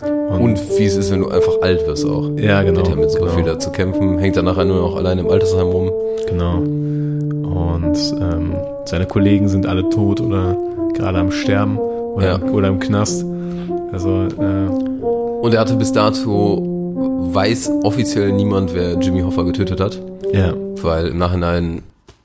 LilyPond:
\new Staff \with { instrumentName = "tuba" } { \time 4/4 \tempo 4 = 92 d'4 g4 a4 d4 | g8 a8 b8 cis'8 d'4 g4 | a2 d2 | d'4 cis'4 d'4 e'4 |
f'8 e'8 d'8 c'8 ais4 c'4 | f4 f'8 e'8 d'8 c'8 ais4 | c'4 f4 c'4 d'4 | b4 c'4 fis4 g4 | }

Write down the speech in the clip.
Und wie es ist, wenn du einfach alt wirst auch. ja, genau. Ja mit super genau. viel da zu kämpfen, hängt dann nachher nur noch allein im Altersheim rum. Genau. Und ähm, seine Kollegen sind alle tot oder gerade am Sterben oder, Ja. im, oder im Knast. Also, äh, Und er hatte bis dato, weiß offiziell niemand, wer Jimmy Hoffa getötet hat, ja, weil im Nachhinein